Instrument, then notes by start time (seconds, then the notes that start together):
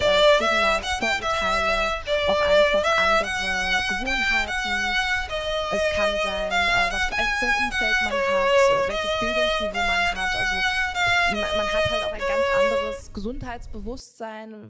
violin
0.00 D5
0.40 E5
0.82 F#5
1.00 G5
1.21 E5
2.06 D5
2.83 E5
3.23 F#5
4.05 G5
4.47 F#5
5.29 D#5
6.50 F5
6.90 F#5
7.11 G#5
7.70 F#5
8.10 C#5
8.90 D#5
9.74 F5
10.15 F#5
10.94 F5
11.34 D#5
12.19 C#5